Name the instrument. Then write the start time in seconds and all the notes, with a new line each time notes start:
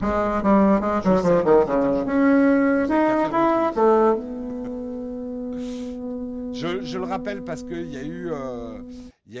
bassoon
0.01 G#3
0.43 G3
0.80 G#3
1.04 F#3
1.22 F3
1.44 D#3
1.66 C#3
2.05 C#4
2.88 D#4
3.31 E4
3.75 A3
4.14 B3